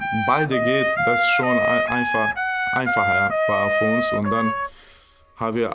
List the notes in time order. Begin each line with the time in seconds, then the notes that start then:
0.00 G5
0.50 D#5
0.96 F5
1.42 D#5
1.87 G#5
2.35 F#5
2.85 F5
3.30 D#5
4.24 C#5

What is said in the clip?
beide geht, das ist schon einfach einfacher war für uns. Und dann haben wir